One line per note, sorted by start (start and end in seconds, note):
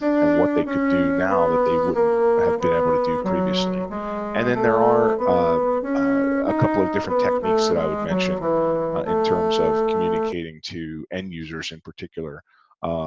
0.01 0.65 D4
0.65 1.28 C#4
1.28 1.93 B3
1.94 2.58 A#3
2.59 3.23 B3
3.23 3.88 F#3
3.89 4.54 G#3
4.54 5.17 A3
5.17 5.82 B3
5.82 6.45 C#4
6.45 7.07 D#4
7.07 7.40 B3
7.42 7.74 A3
7.75 8.07 G#3
8.09 8.40 F#3
8.40 9.04 E3
9.04 10.32 A3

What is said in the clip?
and what they could do now that they wouldn't have been able to do previously. And then there are uh, uh, a couple of different techniques that I would mention uh, in terms of communicating to end users in particular.